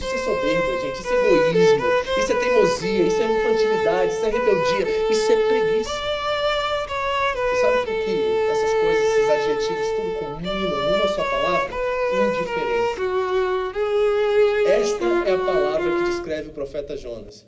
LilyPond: \new Staff \with { instrumentName = "violin" } { \time 4/4 \tempo 4 = 118 c''2 b'4 a'8 b'8 | c''8 b'4 a'2~ a'8~ | a'8 b'4 a'2 d''8~ | d''4. cis''4 b'4 a'8~ |
a'1~ | a'8 d''4. cis''4 b'4~ | b'8 ais'4 fis'4. gis'4~ | gis'4. f'8 fis'4 f'4 | }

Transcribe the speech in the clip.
Isso é soberba, gente. Isso é egoísmo. Isso é teimosia. Isso é infantilidade. Isso é rebeldia. Isso é preguiça. E sabe o que, que essas coisas, esses adjetivos, tudo combinam em uma só palavra? Indiferença. Esta é a palavra que descreve o profeta Jonas.